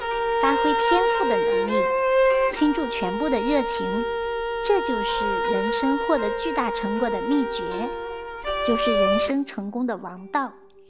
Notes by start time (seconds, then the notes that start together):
0.00 A#4
1.68 C5
2.55 A#4
8.44 D5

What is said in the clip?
发挥天赋的能力，倾注全部的热情，这就是人生获得巨大成果的秘诀，就是人生成功的王道。